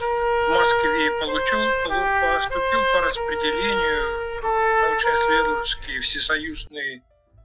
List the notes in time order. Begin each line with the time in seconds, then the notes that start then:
0.00 A#4
1.27 C5
1.89 G4
2.50 C5
3.15 A#4
4.42 A4
5.02 A#4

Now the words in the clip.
в Москве и получил, поступил по распределению в научно-исследовательский всесоюзный